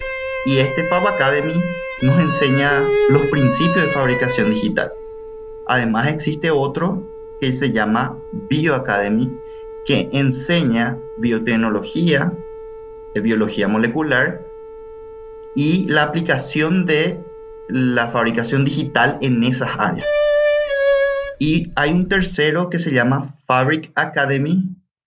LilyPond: \new Staff \with { instrumentName = "violin" } { \time 4/4 \tempo 4 = 90 c''2. cis''4 | gis'4 cis''4 b'4 a'4~ | a'1~ | a'1~ |
a'1~ | a'1~ | a'1~ | a'2 d''4 cis''4 | }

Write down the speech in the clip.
Y este Fab Academy nos enseña los principios de fabricación digital. Además, existe otro que se llama Bioacademy, que enseña biotecnología, eh, biología molecular y la aplicación de la fabricación digital en esas áreas. Y hay un tercero que se llama Fabric Academy,